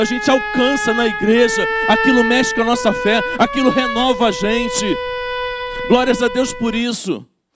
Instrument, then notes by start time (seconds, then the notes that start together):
oboe
0.00 G#4
1.35 A4
2.72 B4
3.39 C#5
4.06 B4